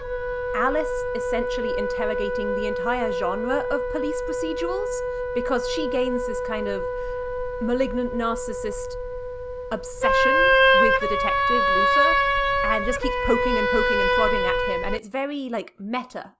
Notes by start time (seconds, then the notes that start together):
0.00 B4
10.01 C5
11.00 C#5
13.00 B4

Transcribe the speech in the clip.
Alice essentially interrogating the entire genre of police procedurals because she gains this kind of malignant narcissist obsession with the detective Luther and just keeps poking and poking and prodding at him and it's very like meta